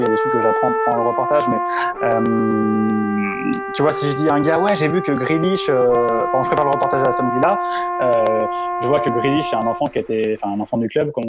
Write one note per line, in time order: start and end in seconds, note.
0.00 0.96 A4
0.96 1.94 F4
1.95 5.89 G4
5.90 9.84 F4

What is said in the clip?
il y a des trucs que j'apprends pendant le reportage, mais tu vois, si je dis à un gars, ouais, j'ai vu que Grealish, quand je prépare le reportage à Aston Villa, je vois que Grealish est un enfant qui était, enfin un enfant du club, comme